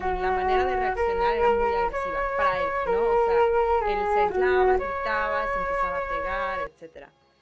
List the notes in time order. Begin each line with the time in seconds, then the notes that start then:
0.00 F#4
0.95 A#4
1.91 C#5
2.86 A#4
3.81 G#4
4.30 F#4
4.78 C#5